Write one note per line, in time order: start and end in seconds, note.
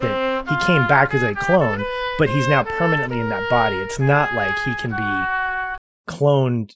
0.00 0.42 C4
0.46 1.09 F4
1.09 1.32 G#4
1.35 1.57 G4
1.60 1.77 A4
1.77 2.22 B4
2.25 2.64 C5
2.64 3.09 A4
3.10 3.99 A#4
4.00 4.88 G#4
4.90 5.78 F#4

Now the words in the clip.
that he came back as a clone, but he's now permanently in that body. It's not like he can be cloned,